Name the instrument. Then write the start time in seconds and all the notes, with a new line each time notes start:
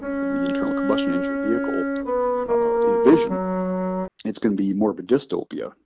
bassoon
0.00 C#4
2.04 B3
2.46 A#3
3.28 F#3